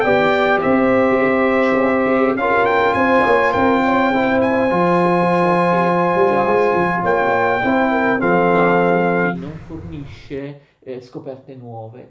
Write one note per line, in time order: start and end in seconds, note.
0.00 0.62 B3
0.00 2.38 G4
0.00 0.61 D5
0.00 0.58 G5
0.61 2.36 C4
0.61 2.37 C5
0.61 2.36 E5
2.36 2.94 C#4
2.36 4.13 F4
2.36 2.97 A#4
2.36 2.65 F5
2.65 2.94 G5
2.94 3.23 C4
2.94 3.24 C5
2.94 3.52 G#5
3.24 3.54 A#3
3.24 3.51 C#5
3.51 4.71 C4
3.51 3.80 A#4
3.51 4.40 G5
3.84 4.13 C#5
4.13 4.70 E4
4.13 7.01 C5
4.41 7.03 G#5
4.70 6.15 F3
4.70 7.61 F4
6.15 6.44 G3
6.46 6.74 G#3
6.74 7.03 F3
7.01 7.62 A#3
7.01 7.59 C#5
7.01 8.21 G5
7.62 8.21 C4
7.62 8.18 E4
7.62 7.92 C5
7.92 8.20 A#4
8.18 9.38 F3
8.18 9.34 C4
8.18 9.36 A4
8.18 9.37 F5